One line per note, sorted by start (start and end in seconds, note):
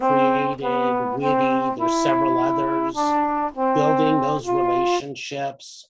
0.00 0.56 C4
0.60 1.19 B3
1.19 1.76 C4
1.76 2.92 E4
2.92 3.51 D4
3.53 4.41 C4
4.42 5.00 F4